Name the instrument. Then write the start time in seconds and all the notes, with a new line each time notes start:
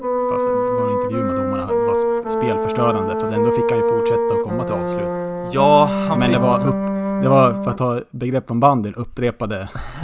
bassoon
0.00 B3
1.10 C4
1.67 A#3
2.23 A3
3.33 A#3
4.46 F3
5.55 G3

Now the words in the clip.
det var en intervju med domarna, det var spelförstörande. Fast ändå fick han ju fortsätta och komma till avslut. Ja, han Men fick... det var upp, det var, för att ta begrepp från banden, upprepade